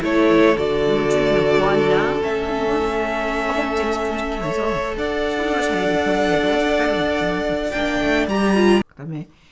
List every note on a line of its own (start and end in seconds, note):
0.00 0.56 A3
0.00 0.55 E4
0.00 4.40 A4
0.00 0.57 C#5
0.56 2.22 D3
0.56 2.20 F#4
0.56 2.22 D5
2.20 4.96 A3
2.20 4.40 C#4
2.20 4.97 E5
4.40 7.71 A4
4.40 4.95 C#5
4.96 7.72 D4
4.96 8.82 D5
4.96 7.70 F#5
7.70 8.00 A#3
7.70 8.28 D4
7.70 8.25 G5
8.00 8.27 A3
8.27 8.82 G3
8.27 8.55 G4
8.27 8.82 A#5
8.55 8.82 F4